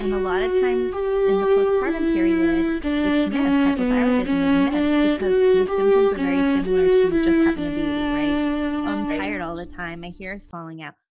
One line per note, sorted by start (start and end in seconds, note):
0.00 0.92 F#4
0.92 1.85 G4
1.85 2.81 E4
2.83 3.31 D4
3.31 3.77 C#4
3.77 4.24 B3
4.25 4.71 C#4
4.71 5.19 D4
5.19 5.66 F#4
5.68 6.15 G4
6.16 6.63 C#4
6.64 7.10 F#4
7.10 7.56 E4
7.56 9.47 D4